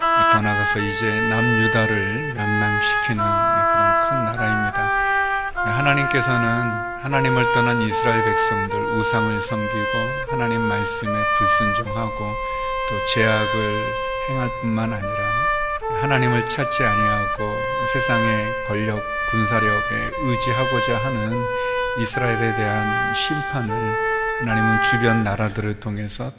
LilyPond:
\new Staff \with { instrumentName = "oboe" } { \time 4/4 \tempo 4 = 76 e'8 gis'8 a'2 gis'4 | e'4. fis'8 g'4 f'4~ | f'4 ais'4 a'4 ais'4 | c''4 ais'4 d''4 c''4~ |
c''2. d''4 | a'4 d''4 c''2 | d''4. c''4. b'4 | g'2 a'4 g'4 | }